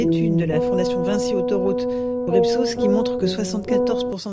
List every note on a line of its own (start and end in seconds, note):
0.00 0.45 E3
0.51 2.29 B3
2.29 2.75 A#3
2.77 3.20 B3
3.20 3.65 F#3
3.68 4.13 B3